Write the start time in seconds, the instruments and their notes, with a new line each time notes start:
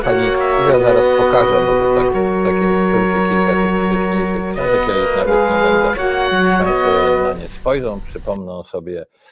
0.00 cello A#3, saxophone F#4, flute C#5, oboe F#5
0.39 oboe E5
0.71 cello B3, flute B4, oboe D#5
1.40 cello B2
2.13 cello F#3, flute A#4, oboe C#5
4.54 cello B3, flute B4, oboe D#5
4.91 cello A#3
5.24 cello G#3, saxophone G#4, oboe F5
5.95 cello A#3, saxophone F#4, flute C#5, oboe F#5
6.30 cello F#3
6.64 cello B3, oboe D#5
7.00 flute B4